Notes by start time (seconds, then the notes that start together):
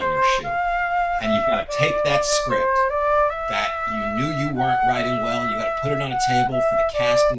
0.00 C5
0.43 F5
1.22 E5
1.67 D5
2.49 C5
2.89 D5
3.29 E5
4.55 F#5
4.94 E5
6.08 F#5
6.50 E5
6.93 D5